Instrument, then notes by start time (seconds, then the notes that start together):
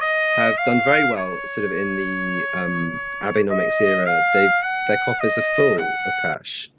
trumpet
0.00 D#5
0.57 F5
1.16 C#5
3.49 D#5
4.06 F5
4.62 F#5
5.20 D#5
5.78 F#5